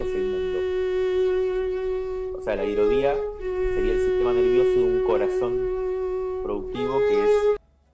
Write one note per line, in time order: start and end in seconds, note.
0.00 2.53 F#4
2.56 3.39 G#4
3.39 6.75 F#4
6.75 7.57 G#4